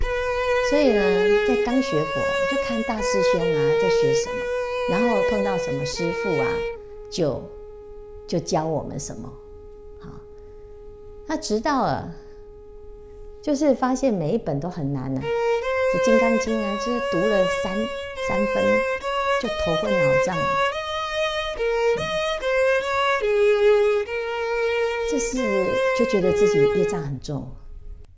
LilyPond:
\new Staff \with { instrumentName = "violin" } { \time 4/4 \tempo 4 = 71 b'4 gis'4 cis''4. b'8 | ais'4 b'2 ais'4 | gis'1~ | gis'1~ |
gis'2 ais'8 c''4 cis''8~ | cis''4. c''4 cis''8 dis''8 c''8 | cis''8 dis''4 ais'8 dis''8 c''8 cis''8 gis'8~ | gis'8 ais'4. c''4 gis'4 | }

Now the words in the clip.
所以呢，在刚学佛，就看大师兄啊在学什么，然后碰到什么师父啊，就就教我们什么。好，那直到了，就是发现每一本都很难呢、啊。这《金刚经》啊，就是读了三三分就头昏脑胀。这是就觉得自己业障很重，